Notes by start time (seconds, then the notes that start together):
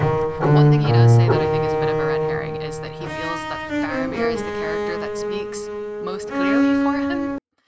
0.00 D#3
0.44 D3
0.86 A#2
1.32 D#3
3.06 D#4
3.69 D4
3.89 C4
4.15 A#3
4.34 G#3
6.29 C#4